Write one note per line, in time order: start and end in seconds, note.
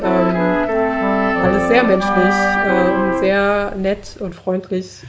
0.00 0.34 C4
0.00 0.33 E4
0.00 0.33 A4
0.00 1.33 E5
0.33 0.66 B3
0.33 0.68 D4
0.33 0.66 G#4
0.66 0.99 A3
0.66 2.01 C4
0.66 1.98 A4
0.99 1.32 G3
1.33 1.98 F3
1.33 2.65 D5
1.98 2.64 G3
1.98 2.66 B3
1.98 3.30 G4
2.64 3.30 C3
2.64 3.32 E4
2.64 3.33 C5